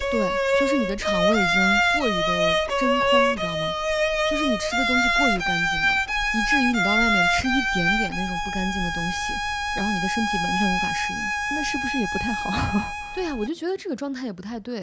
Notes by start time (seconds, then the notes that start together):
0.00 C#5
1.01 D#5
1.33 F5
2.00 D#5
2.69 C#5
3.37 D#5
4.70 F5
5.39 G5
6.07 G#5
6.73 F5
7.43 G5
8.11 G#5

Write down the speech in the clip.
对，就是你的肠胃已经过于的真空，你知道吗？就是你吃的东西过于干净了，以至于你到外面吃一点点那种不干净的东西，然后你的身体完全无法适应，那是不是也不太好？对啊，我就觉得这个状态也不太对。